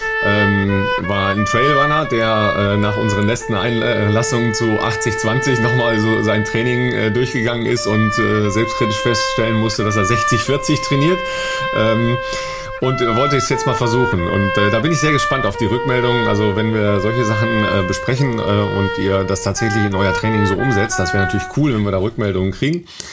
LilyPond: \new Staff \with { instrumentName = "oboe" } { \time 4/4 \tempo 4 = 89 a'4 b'8 cis''8 d''4 cis''4 | b'4 a'2.~ | a'2.~ a'8 d''8~ | d''8 c''2 d''4 c''8~ |
c''2. e''4 | a'8 ais'8 c''4 d''4 ais'4~ | ais'4 c''2 ais'4~ | ais'4 g'8 ais'8 a'8 g'8 fis'4 | }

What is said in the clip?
ähm, war ein Trailrunner, der äh, nach unseren letzten Einlassungen zu 80-20 nochmal so sein Training äh, durchgegangen ist und äh, selbstkritisch feststellen musste, dass er 60-40 trainiert. Ähm, und wollte es jetzt mal versuchen. Und äh, da bin ich sehr gespannt auf die Rückmeldung. Also wenn wir solche Sachen äh, besprechen äh, und ihr das tatsächlich in euer Training so umsetzt, das wäre natürlich cool, wenn wir da Rückmeldungen kriegen.